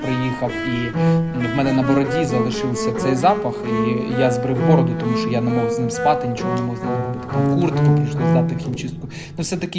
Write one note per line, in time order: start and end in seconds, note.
0.00 0.45 D#4
0.49 0.94 E4
0.94 1.39 E3
1.40 1.63 E4
1.64 1.81 D#4
1.81 2.04 C#4
2.06 2.29 B3
2.29 2.51 A3
2.51 2.73 G#3
2.73 2.96 A3
2.98 3.19 F#3
3.19 3.65 G#3
3.65 4.11 A3
4.11 4.56 B3
4.58 5.02 E3
5.02 5.48 A3
5.48 5.93 A#3
5.93 6.38 B3
6.40 6.85 F#3
6.85 7.30 B2
7.31 7.73 C#3
7.73 8.18 D3
8.19 8.64 E3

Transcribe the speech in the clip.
приїхав, і в мене на бороді залишився цей запах, і я збрив бороду, тому що я не мог з ним спати, нічого не мог з ним робити. Там куртку прийшлось дати хімчистку, ну все таке